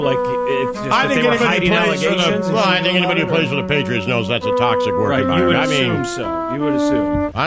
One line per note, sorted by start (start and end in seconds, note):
0.00 0.73 B3
0.74 1.46 G#3
1.46 4.38 F#3
4.40 5.11 B3
5.11 5.84 C4
5.86 6.22 F4
6.22 6.58 E4
6.58 7.31 D4